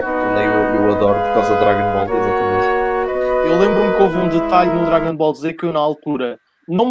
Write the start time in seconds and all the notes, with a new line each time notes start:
0.00 B3 D#4 F#4 D#5
1.03 G#3 G#4 B4 F5
2.06 A#3 F#4 C#5 F#5
3.06 B3 B4 D#5
3.59 A#3
4.09 G#3 E4 E5
4.62 A#4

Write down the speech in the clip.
torneio eu, eu adoro por causa do Dragon Ball, exatamente. Eu lembro-me que houve um detalhe no Dragon Ball Z que eu, na altura, não